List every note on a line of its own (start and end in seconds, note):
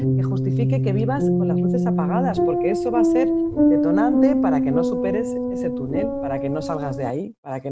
0.00 1.18 C3
1.18 2.35 F3
2.36 2.93 F4
2.93 3.51 E4
3.56 4.12 D4
4.12 4.71 C4
4.71 5.88 B3
5.92 7.10 C#4